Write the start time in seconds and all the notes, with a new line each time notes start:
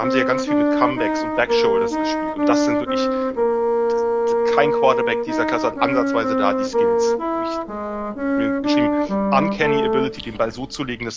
0.00 C4
0.45 D4
0.95 D#4
1.47 A#3
1.90 D#4
2.36 D4
2.85 C4
3.35 A#3
5.26 D#4
5.74 C#4
6.21 C4
6.72 A#3
7.17 E4
7.67 G#3
8.14 C#4
8.62 D4
9.08 G3
9.59 A3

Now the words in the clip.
haben sie ja ganz viel mit Comebacks und Backshoulders gespielt und das sind wirklich kein Quarterback dieser Klasse hat ansatzweise da die Skills. Ich mir geschrieben, Uncanny Ability, den Ball so zu legen, dass